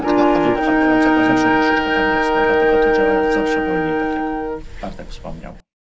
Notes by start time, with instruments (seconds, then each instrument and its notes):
0.00 bassoon D4, clarinet F4, oboe A#4, flute G#5
0.55 bassoon D#4, clarinet D#4, flute G5
1.74 bassoon D#3